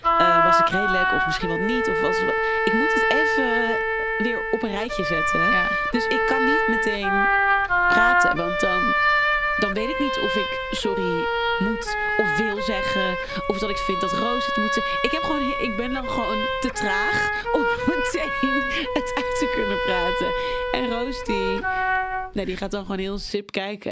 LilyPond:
\new Staff \with { instrumentName = "oboe" } { \time 4/4 \tempo 4 = 86 e'4 fis'4 a'2~ | a'2. d''4~ | d''8 a'4. g'4 f'4 | d''2 c''4. ais'8~ |
ais'4 gis'4 c''4 cis''4~ | cis''2. c''4 | gis'4 ais'8 b'8 cis''4 b'4~ | b'2~ b'8 ais'8 fis'4 | }